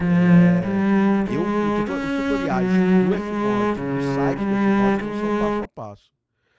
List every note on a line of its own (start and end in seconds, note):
0.00 0.62 F3
0.63 1.26 G3
1.27 1.87 G#3
1.87 2.49 C#4
2.49 3.12 F#3
3.16 3.76 G#3
3.76 4.36 C#3
4.36 4.99 G3
5.00 5.62 G#3